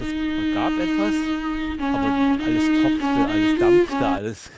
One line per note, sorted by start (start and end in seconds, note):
0.00 1.78 D#4
1.78 2.38 C#4
2.38 2.98 D#4
3.00 3.27 C#4
3.27 3.57 D#4
3.57 3.86 F4
3.89 4.18 C#4